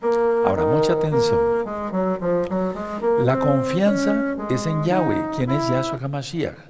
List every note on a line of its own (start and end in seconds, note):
0.01 0.54 A#3
0.54 1.09 D#3
1.11 1.64 A#3
1.64 1.91 G#3
1.91 2.18 F#3
2.20 2.47 F3
2.49 2.73 F#3
2.73 3.00 G#3
3.00 3.26 A#3
3.26 3.80 C4
3.85 4.36 C#4
4.36 4.89 G#3
4.89 5.44 D#4
5.47 5.98 E4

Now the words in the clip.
Ahora, mucha atención. La confianza es en Yahweh, quien es Yahshua HaMashiach.